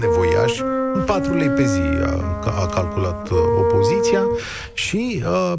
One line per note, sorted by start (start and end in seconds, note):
0.00 0.55 A#3
0.56 1.08 C4
1.08 2.17 C#4
2.19 3.28 G#3
3.31 4.40 A#3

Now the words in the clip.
nevoiași, în 4 lei pe zi a, a calculat uh, opoziția și uh,